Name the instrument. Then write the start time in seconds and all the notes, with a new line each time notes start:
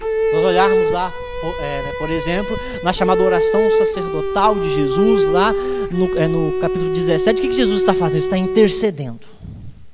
viola
0.01 A4
0.97 B4
2.96 A4
3.93 G4
5.92 F#4